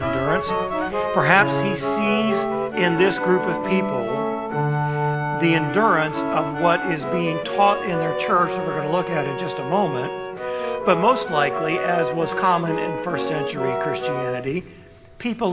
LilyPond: <<
  \new Staff \with { instrumentName = "clarinet" } { \time 4/4 \tempo 4 = 133 e''4 dis''8 e''16 fis''16 dis''4 cis''4 | e''2 fis''2 | e''2 fis''2~ | fis''4. e''4 fis''4 e''8 |
d''8 cis''4 d''4 cis''4.~ | cis''2. dis''4 | e''4 fis''8 e''8 dis''4 cis''4 | b'4 cis''4 e''4 dis''4 | }
  \new Staff \with { instrumentName = "saxophone" } { \time 4/4 dis''8 cis''4. c''4 gis'4 | cis''4. b'8 a'4 b'4~ | b'4 a'2.~ | a'2.~ a'8 b'8~ |
b'8 cis''4 b'4 ais'4.~ | ais'2. b'4~ | b'4 cis''4. b'8 ais'4 | gis'4 fis'8 gis'8 ais'4 b'4 | }
  \new Staff \with { instrumentName = "saxophone" } { \time 4/4 e'8 gis'8 a'8 dis'8 gis'8 fis'8 e'4 | gis'4 g'4 fis'8 e'8 d'4~ | d'4 cis'4 d'2~ | d'4. e'4 d'8 cis'8 b8~ |
b8 fis'2.~ fis'8~ | fis'1 | gis'4 fis'2. | dis'4 cis'4 fis'2 | }
  \new Staff \with { instrumentName = "double bass" } { \time 4/4 cis'4 fis4 gis4 cis4 | cis'8 b8 a4 d'8 cis'8 b8 a8 | g4 a4 d2~ | d8 d'4 cis'4 d'4 gis8~ |
gis8 ais4 b4 fis4.~ | fis2. b8 ais8 | gis4 ais4 b4 fis4 | gis4 ais4 fis4 b4 | }
>>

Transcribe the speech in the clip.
endurance. Perhaps he sees in this group of people the endurance of what is being taught in their church that we're going to look at in just a moment. But most likely, as was common in first century Christianity, people